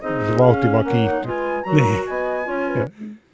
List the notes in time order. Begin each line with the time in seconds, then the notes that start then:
0.00 C4 D#4 G#4 D#5
0.41 C#4 F5
0.84 A#3 C#5 F#5
1.03 D#4
1.21 G#3 F4 B4
1.27 G#5
1.63 F#3 F#4 A#4 A#5
2.05 B3 D#5 G#5
2.43 C#4 F4 C#5
2.67 B4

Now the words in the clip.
ja se vauhti vaan kiihtyi. Niin. Ja